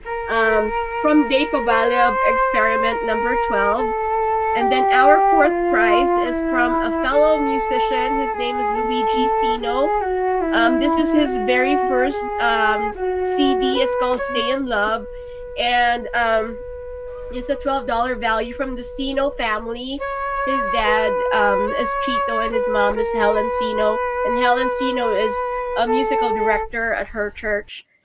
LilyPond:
\new Staff \with { instrumentName = "flute" } { \time 4/4 \tempo 4 = 72 ais'2 c''4. ais'8~ | ais'8 a'4 g'4 f'4 e'8~ | e'8 a'4. gis'8 a'4 gis'8 | fis'8 e'4 fis'4 gis'4 fis'8~ |
fis'8 b'8 cis''8 b'2~ b'8~ | b'1 | cis''4 b'4 cis''4 b'8 ais'8 | b'2. a'4 | }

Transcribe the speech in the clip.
Um from De Pabale of experiment number 12. And then our fourth prize is from a fellow musician. His name is Luigi Sino. Um, this is his very first um, CD. It's called Stay in Love. And um, it's a $12 value from the Sino family. His dad um, is Chito and his mom is Helen Sino. And Helen Sino is a musical director at her church